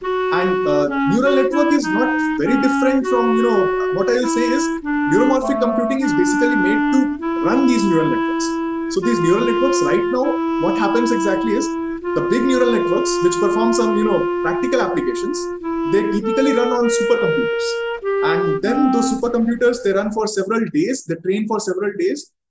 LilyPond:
\new Staff \with { instrumentName = "clarinet" } { \time 4/4 \tempo 4 = 100 fis'4. cis'8 fis'8 e'8 dis'4 | cis'4 fis'2 e'4 | d'4 a4 d'2 | e'2. f'4~ |
f'4 e'2. | f'1~ | f'2 e'4 a'4 | ais'2 g'4 c'4 | }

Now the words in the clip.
And uh, neural network is not very different from, you know, what I'll say is neuromorphic computing is basically made to run these neural networks. So these neural networks right now, what happens exactly is the big neural networks, which perform some, you know, practical applications, they typically run on supercomputers. And then those supercomputers, they run for several days, they train for several days.